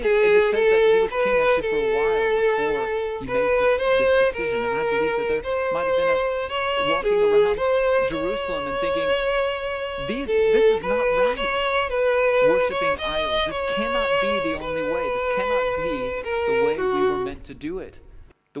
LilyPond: \new Staff \with { instrumentName = "violin" } { \time 4/4 \tempo 4 = 111 gis'4 a'4 b'4 a'4~ | a'2 b'4 c''4 | ais'2 c''2 | cis''4 gis'4 c''4 cis''4~ |
cis''2. a'4 | b'4 cis''4 b'4. cis''8 | dis''4 cis''2 b'4~ | b'2 ais'4 fis'4 | }